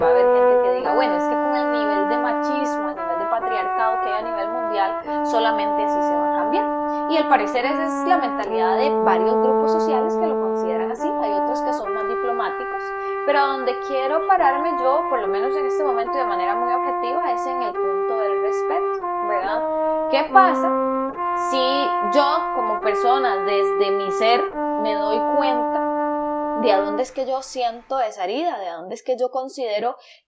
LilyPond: \new Staff \with { instrumentName = "trombone" } { \time 4/4 \tempo 4 = 71 b4 d'2~ d'8 e'8 | fis'4 e'4 d'2~ | d'4 cis'4 a2~ | a4 d'4 g'2~ |
g'4 f'4 g'4 f'4~ | f'4 g'4. f'8 dis'4 | c'4 f'2 g'4~ | g'4 d'2. | }